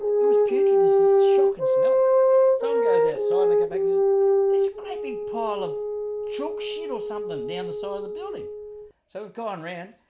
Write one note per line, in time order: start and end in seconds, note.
0.00 0.48 G#4
0.48 1.53 G4
1.58 2.60 C5
2.60 3.13 A#4
3.14 3.67 G#4
3.70 4.72 G4
4.72 8.91 G#4